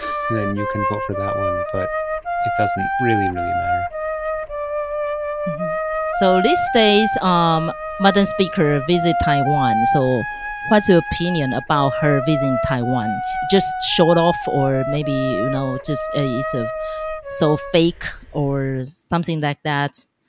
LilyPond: \new Staff \with { instrumentName = "flute" } { \time 4/4 \tempo 4 = 108 d''4 c''4 d''4 dis''4 | f''4 g''4 f''4 dis''4 | d''2 dis''4 f''4 | g''4 dis''2. |
f''4 g''4 gis''2~ | gis''4 dis''4 e''4 fis''4~ | fis''4 gis''4 fis''8 e''8 dis''4 | cis''8 dis''2~ dis''8 cis''4 | }